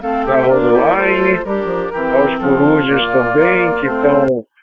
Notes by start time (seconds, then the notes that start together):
0.00 A3 C4 A4 F5
0.25 G4 E5
0.48 A#3 D4 F4 D5
0.73 E4 G4
0.95 A3 F4 A4 C5
1.44 G3 D4 G4 A#4
1.64 F3
1.92 E3 C4 G4
2.39 F3 F4 A4
2.87 A#2 A#3 D5
3.37 A#3
3.82 A3 C4 C5